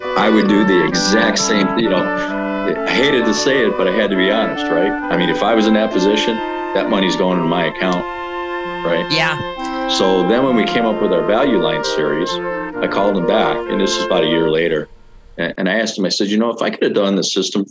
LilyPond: <<
  \new Staff \with { instrumentName = "flute" } { \time 4/4 \tempo 4 = 132 d''4. cis''8 b'4 a'4 | d''4 e''4. d''4.~ | d''4 e''4 fis''4 g''4~ | g''4 a''2 ais''4~ |
ais''4 a''2.~ | a''4 g''2 f''4 | dis''4 d''4 c''2 | ais'4 d''4 c''4 d''4 | }
  \new Staff \with { instrumentName = "oboe" } { \time 4/4 b'4 a'4 g'4 e'4 | a'4 b'4 a'2 | b'4 a'2 b'4 | c''2. d''4 |
c''1~ | c''1~ | c''4 ais'2 a'4 | f'4 ais'4 c''4. ais'8 | }
  \new Staff \with { instrumentName = "clarinet" } { \time 4/4 fis'4. e'8 d'4 cis'4 | d'2 cis'4 fis'4~ | fis'4 e'4 d'2 | e'4 f'2. |
g'4 f'2.~ | f'4 e'2 f'4~ | f'2 g'4 f'8 dis'8 | d'4 f'2. | }
  \new Staff \with { instrumentName = "bassoon" } { \time 4/4 b4 fis4 g2 | fis4 g4 a4 d4 | b4 cis'4 d'4 b4 | c'4 d'4 dis'4 d'4 |
e'4 f'2 f4~ | f4 c'2 f4 | a4 ais4 dis4 f4 | ais,4 ais4 a4 ais4 | }
>>